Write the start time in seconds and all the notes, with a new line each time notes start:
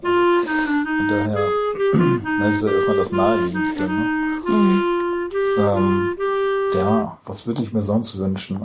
0.02 F4
0.45 D#4
0.66 D4
0.83 D#4
1.33 G#4
1.76 G4
1.96 F4
2.22 D#4
2.63 G4
3.09 F4
3.51 D#4
3.75 D4
3.86 D#4
4.42 F4
5.30 G4
5.71 F4
6.16 G4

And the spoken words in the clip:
Also von daher, das ist ja erstmal das Naheliegendste. Ne? Mhm. Ähm, ja, was würde ich mir sonst wünschen?